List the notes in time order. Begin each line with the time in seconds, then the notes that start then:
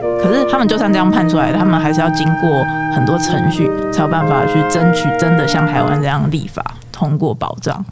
0.00 A#3 F4 A#4 D5
0.62 D#3 D#4 D#5
1.86 G5
3.24 F3
3.54 G3 D#5
4.17 G#3 C5 F5
4.79 A#3 A#4
5.43 D4
5.76 G#4